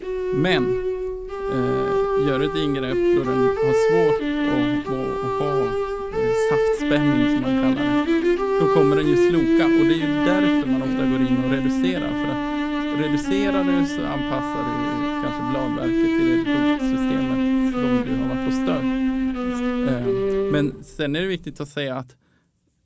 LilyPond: \new Staff \with { instrumentName = "viola" } { \time 4/4 \tempo 4 = 93 fis'2 g'2~ | g'8 f'8 g'8 a'4 d'4 g'8~ | g'4. a'4 d'4 c'8 | d'8 e'16 f'16 g'4 f'8 e'4 d'8~ |
d'8 c'2 d'4.~ | d'8 cis'4 d'2~ d'8~ | d'8 e'4 d'8 c'4. b8 | c'2 b4 g4 | }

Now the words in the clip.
Men eh, gör ett ingrepp då den har svårt att, att, att ha eh, saftspänning som man kallar det då kommer den ju sloka och det är ju därför man ofta går in och reducerar för att reducerar du så anpassar du kanske bladverket till det rotsystemet som du har varit och stört. Uh, men sen är det viktigt att säga att,